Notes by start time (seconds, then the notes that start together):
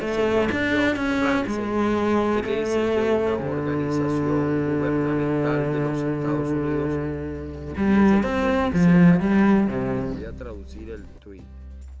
0.00 A3
0.51 D4
0.96 C#4
1.46 G#3
2.44 A3
3.38 D3
7.76 G3
8.23 C4
8.73 F3
9.20 G3
9.67 C3